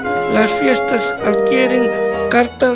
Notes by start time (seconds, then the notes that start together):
0.00 C#4 F4 G#4 F5
0.60 C#4
1.16 G3 A#3 A#4 D#5